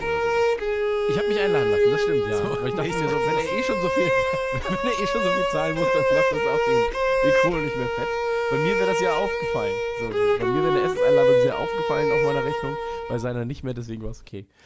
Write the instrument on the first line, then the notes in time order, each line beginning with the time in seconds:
violin
0.00 A#4
0.59 G#4
2.88 A#4
3.45 C5
4.62 C#5
5.75 C5
6.33 A#4
6.93 C5
7.51 A#4
10.11 G#4
10.41 F#4
10.96 B4
11.50 A#4